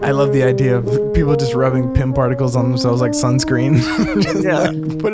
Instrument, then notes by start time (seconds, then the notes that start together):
tuba
0.00 G#3
0.40 G3
0.85 G#3
1.26 A#3
1.69 C4
2.10 C#4
2.54 C4
2.97 D4
3.38 D#4
4.22 D#3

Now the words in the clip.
I love the idea of people just rubbing Pym particles on themselves like sunscreen. Yeah. like, put